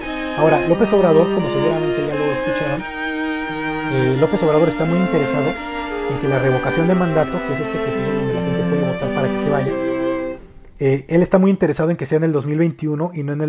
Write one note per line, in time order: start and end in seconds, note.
0.00 0.71 C4
0.00 0.34 D#4
0.00 1.39 D#5
0.00 0.69 G#5
0.36 0.71 F4
0.70 1.40 G3
0.70 1.40 G4
0.70 2.08 A#5
1.39 1.74 G#3
1.39 2.10 F4
1.39 1.73 D5
1.74 2.09 A#3
1.74 2.10 D#5
2.10 2.43 C4
2.10 4.14 D#4
2.10 2.77 C5
2.10 2.78 G#5
2.43 2.78 D4
2.77 3.48 D#4
2.77 4.84 A#4
2.77 4.15 G5
3.48 4.15 D#3
4.14 4.84 A#3
4.14 4.83 D4
4.14 6.22 F5
4.84 5.55 A3
4.84 5.53 C4
4.84 5.53 C5
5.55 6.23 A#3
5.55 6.90 D4
5.55 5.89 A#4
5.89 6.23 G#4
6.23 6.91 B3
6.23 7.61 G4
6.23 6.89 G5
6.89 8.97 C4
6.89 7.25 C4
6.89 8.26 E5
7.28 7.58 B3
7.58 7.92 A3
7.58 8.99 A4
7.94 8.28 G3
8.31 8.98 F3
8.31 9.69 D5
8.98 9.67 G3
8.98 9.66 B3
8.98 10.37 G4
9.66 10.36 C3
9.66 10.35 E4
9.66 10.37 C5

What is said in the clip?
Ahora, López Obrador, como seguramente ya lo escucharon, eh, López Obrador está muy interesado en que la revocación de mandato, que es este ejercicio en donde la gente puede votar para que se vaya, eh, él está muy interesado en que sea en el 2021 y no en el